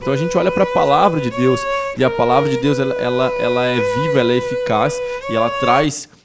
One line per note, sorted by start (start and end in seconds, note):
0.01 1.30 B4
1.30 1.96 C#5
2.00 2.63 A#4
2.63 5.20 B4
5.20 5.85 C#5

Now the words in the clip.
Então, a gente olha para a palavra de Deus e a palavra de Deus ela, ela, ela é viva, ela é eficaz e ela traz